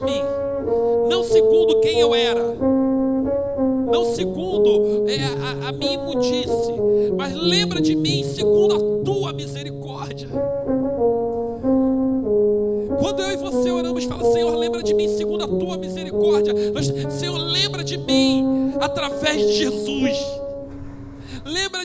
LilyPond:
\new Staff \with { instrumentName = "tuba" } { \time 4/4 \tempo 4 = 93 cis'4 ais4 a4 ais4 | c'4 cis'8 c'8 ais8 fis8 gis4 | cis4 cis'8 b8 ais8 gis8 fis8 f8 | dis8 cis8 gis4 cis2 |
cis'8 c'16 cis'16 ais4 c'4 gis4 | cis'4 b4 ais4 gis4 | fis4 gis4 cis2 | c'4 cis'4 gis4 cis'4 | }